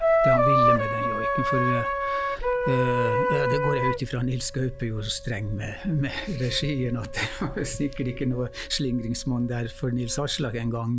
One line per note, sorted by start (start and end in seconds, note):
0.00 0.37 E5
0.37 0.77 D5
0.77 2.37 C#5
2.41 3.96 B4
3.96 10.76 C#5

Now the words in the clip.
det han ville med den joiken. For uh, ja, det går jeg ut ifra. Nils Gaupe er jo streng med, med, regien at det var sikkert ikke noe slingringsmonn der for Nils Aslak engang.